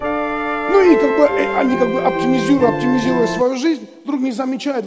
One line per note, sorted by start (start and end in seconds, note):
0.00 0.84 D4
0.00 1.70 A4
0.00 0.85 D5
0.00 0.85 F5
0.85 1.28 A3
0.85 3.41 C5
0.85 1.24 E5
1.24 1.71 G3
1.24 1.67 F5
1.68 2.11 F3
1.68 2.56 G4
1.68 2.53 G5
2.11 2.54 E3
2.56 3.01 D3
2.56 2.99 F4
2.56 3.41 A5
3.01 3.41 F3
3.01 3.41 E4